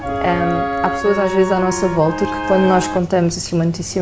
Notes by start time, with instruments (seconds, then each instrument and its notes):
0.00 bassoon C#4, clarinet G#4, oboe C#5, flute F5
1.00 bassoon F#3, clarinet F#4, flute A#5
1.52 clarinet F4
1.99 bassoon G#3, clarinet D#4, oboe C5, flute G#5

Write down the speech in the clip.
Um, há pessoas às vezes à nossa volta que quando nós contamos assim uma notícia